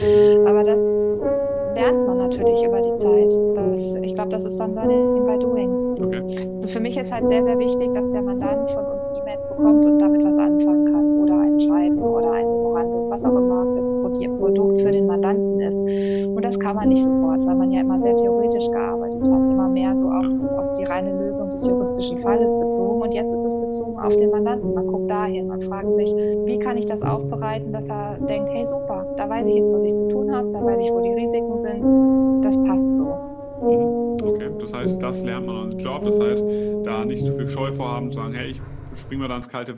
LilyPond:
\new Staff \with { instrumentName = "tuba" } { \time 4/4 \tempo 4 = 50 gis4 cis'8 b8 ais8 gis8 fis4 | b4 fis4 b4 cis'4 | d'2 ais4 b4 | g2 c'4 ais4 |
c'4 cis'4 b8 ais4. | gis8 fis4 gis4 cis4 cis'8~ | cis'8 gis4 ais4 c'4 cis'8 | ais8 gis8 fis4 gis4 cis4 | }